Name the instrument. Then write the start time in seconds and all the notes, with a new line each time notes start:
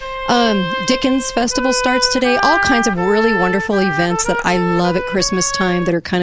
oboe
0.00 C5
1.50 B4
2.23 G4
2.96 A4
3.71 G4
4.09 A4
4.24 A#4
4.45 A4
4.82 B4
5.18 C#5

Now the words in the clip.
Um, Dickens Festival starts today. All kinds of really wonderful events that I love at Christmas time that are kind